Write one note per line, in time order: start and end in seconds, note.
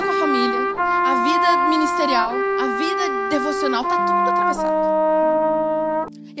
0.00 0.74 G4
0.77 2.29 F4
2.29 3.81 G4
3.82 4.55 F4
4.55 6.07 D#4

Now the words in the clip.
com a família, a vida ministerial, a vida devocional, está tudo atravessado. E